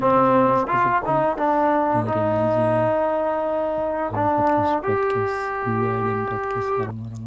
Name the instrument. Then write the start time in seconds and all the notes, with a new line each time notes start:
trombone
0.01 C4
0.67 F4
1.05 D#4
1.37 D4
2.06 D#4
4.15 D4
4.82 G4